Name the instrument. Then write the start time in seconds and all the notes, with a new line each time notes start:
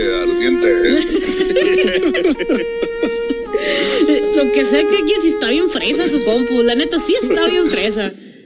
viola
0.00 F4
1.14 F#4
2.34 A#4
3.46 G#4
5.78 A#4
6.95 G#4